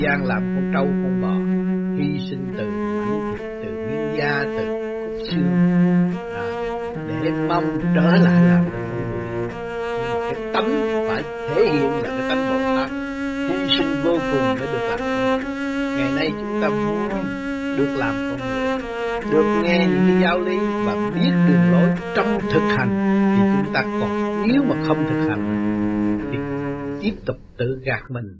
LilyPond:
\new Staff \with { instrumentName = "cello" } { \time 4/4 \tempo 4 = 71 fis2. gis4 | a2~ a16 f4 ais8.~ | ais16 dis4 f4 ais,4 ais8.~ | ais16 a4 ais4 c'4 cis'8.~ |
cis'8. c'8 ais8 c'8 cis'4 gis8.~ | gis16 cis'4. c'8 ais8 gis8 fis8. | gis4 f4 ais8 gis8 g4 | gis4 dis4 gis,4 cis4 | }